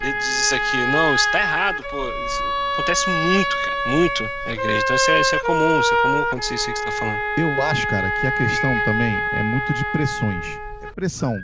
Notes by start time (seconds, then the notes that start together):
0.00 G#4
1.82 C#5
4.56 C5
5.43 A#4
6.37 G#4